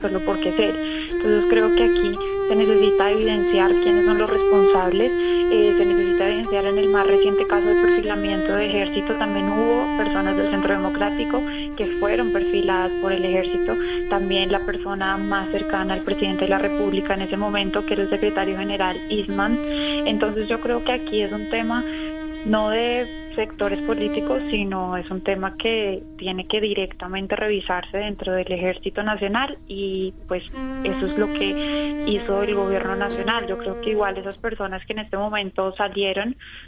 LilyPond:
\new Staff \with { instrumentName = "viola" } { \time 4/4 \tempo 4 = 56 dis'4 f'4 g'4 f'4 | g'8 f'4. g'4 f'8 dis'8 | d'2. f'4~ | f'2 dis'4 d'4 |
dis'2 d'4 dis'4~ | dis'2 d'4 dis'4~ | dis'1~ | dis'8 c'8 d'4 ais2 | }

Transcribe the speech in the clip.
solo porque ser. Entonces creo que aquí se necesita evidenciar quiénes son los responsables, eh, se necesita evidenciar en el más reciente caso de perfilamiento de ejército, también hubo personas del Centro Democrático que fueron perfiladas por el ejército, también la persona más cercana al presidente de la República en ese momento, que era el secretario general Isman. Entonces yo creo que aquí es un tema no de sectores políticos, sino es un tema que tiene que directamente revisarse dentro del Ejército Nacional y pues eso es lo que hizo el gobierno nacional. Yo creo que igual esas personas que en este momento salieron